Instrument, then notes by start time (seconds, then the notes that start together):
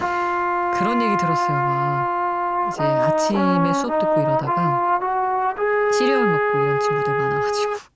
trombone
0.00 F4
2.78 D#4
3.35 C#4
3.87 D#4
4.46 F4
5.00 F#4
5.57 G#4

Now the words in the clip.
그런 얘기 들었어요. 막 이제 아침에 수업 듣고 이러다가 시리얼 먹고 이런 친구들 많아가지고